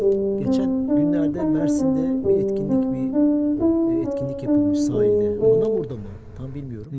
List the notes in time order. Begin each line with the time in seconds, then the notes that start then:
0.00 G3
0.45 C4
0.88 D4
1.37 D#4
1.56 D4
1.78 C4
2.23 G3
2.68 C4
3.13 D4
3.60 E4
4.03 C#4
4.46 D4
4.93 G#3
5.40 A3